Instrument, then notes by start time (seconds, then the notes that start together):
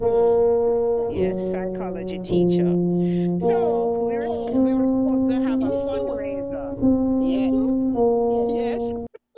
tuba
0.00 A#3
1.15 F#3
2.30 F3
3.41 A#3
4.52 C4
5.63 C#4
6.81 C4
7.94 A#3